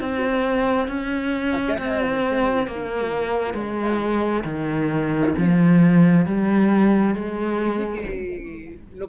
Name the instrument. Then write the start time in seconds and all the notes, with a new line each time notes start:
cello
0.00 C4
0.88 C#4
1.77 C4
2.67 A#3
3.54 G#3
4.44 D#3
5.38 F3
6.26 G3
7.14 G#3